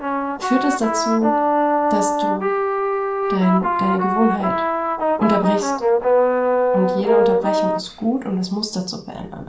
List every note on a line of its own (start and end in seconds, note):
0.00 0.40 C#4
0.41 0.81 F#4
0.81 1.21 E4
1.22 2.40 D4
2.40 3.40 G4
3.41 3.61 E4
3.63 3.99 F4
3.99 4.39 F#4
4.42 4.99 E4
4.99 5.19 D#4
5.21 5.41 E4
5.43 5.61 D#4
5.61 5.80 C#4
5.80 6.00 A#3
6.03 7.03 B3
7.04 7.42 A#3
7.42 7.82 D#4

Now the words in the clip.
führt es dazu, dass du dein, deine Gewohnheit unterbrichst. Und jede Unterbrechung ist gut, um das Muster zu verändern.